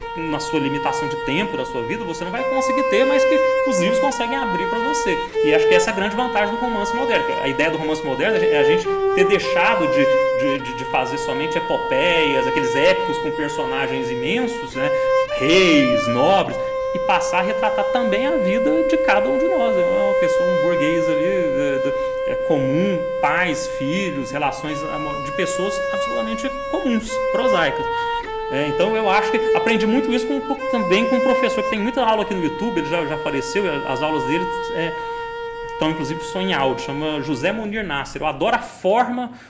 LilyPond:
\new Staff \with { instrumentName = "violin" } { \time 4/4 \tempo 4 = 51 ais'2 c''4. ais'8~ | ais'8 a'8 ais'2 a'8 g'8 | c''4 ais'2.~ | ais'8 c''8 d''4 c''2~ |
c''1~ | c''4 cis''2 c''8 ais'8 | a'2 c''4 ais'4~ | ais'1 | }